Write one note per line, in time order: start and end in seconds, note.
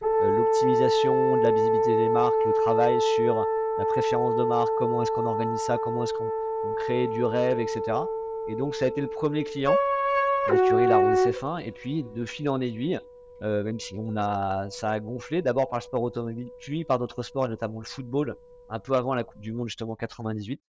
0.01 9.64 A4
9.64 10.49 C#5
10.49 11.33 F#4
11.33 19.69 B4